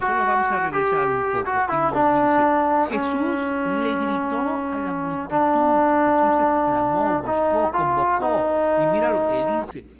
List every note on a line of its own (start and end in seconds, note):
0.00 0.72 F#4
0.72 1.45 G4
1.45 1.68 F#4
1.68 1.92 E4
1.93 2.90 D4
2.91 5.30 C#4
5.30 7.23 D4
7.26 7.73 D#4
7.73 8.21 F4
8.21 9.66 D#4